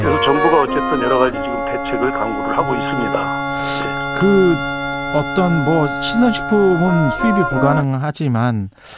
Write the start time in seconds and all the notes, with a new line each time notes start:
0.00 A#3 F4 A#4 C#5
0.34 F#4
0.65 C4 F4 G#4 D#5
0.99 D#4
1.30 C#4 F5
2.59 C#3
6.86 D#4
7.18 C#4 F4
7.50 C4 D#4